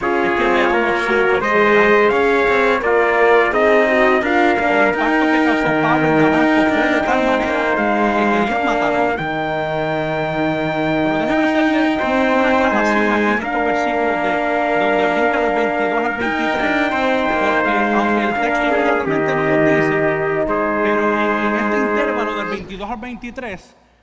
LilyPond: <<
  \new Staff \with { instrumentName = "trumpet" } { \time 4/4 \tempo 4 = 85 cis''2 dis''4 f''4 | d''4 dis''4 f''4 g''4~ | g''2. f''4~ | f''4 g''2.~ |
g''2 gis''4 f''4~ | f''2. g''4~ | g''4 f''2 dis''4~ | dis''4 c''2. | }
  \new Staff \with { instrumentName = "trumpet" } { \time 4/4 gis'4 ais'4 c''4 cis''4 | f'4 dis'4 ais'2~ | ais'2 c''2 | ais'1~ |
ais'4 c''2 ais'4~ | ais'1 | c''2 ais'8 gis'8 g'4~ | g'4 gis'2. | }
  \new Staff \with { instrumentName = "horn" } { \time 4/4 f'4. fis'8 gis'2 | ais'4 gis'8 fis'8 f'8 d'8 dis'4~ | dis'1 | d'4 dis'2.~ |
dis'2. d'4~ | d'2. dis'4~ | dis'2 d'4 dis'4~ | dis'1 | }
  \new Staff \with { instrumentName = "cello" } { \time 4/4 cis'8 c'8 ais4 gis4 cis'8 c'8 | ais4 c'4 d'8 ais8 dis'4 | dis4 dis'8 d'8 c'8 ais8 gis4 | ais4 dis2. |
dis'4 c'4 gis4 ais4~ | ais2. dis'8 d'8 | c'8 ais8 gis4 ais4 dis4~ | dis4 gis2. | }
>>